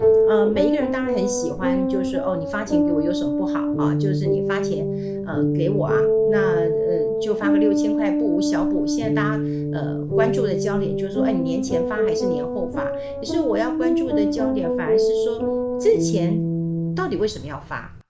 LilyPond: \new Staff \with { instrumentName = "tuba" } { \time 4/4 \tempo 4 = 113 a4 d'8 c'8 b4 c'4 | cis'4 d'2 d4 | g2 d4 a4~ | a2 d'2~ |
d'4 d2 g4~ | g4 c'4 b8 a8 b4 | cis'4 dis'4 e'8 d'8 c'8 b8 | a4 b4 e2 | }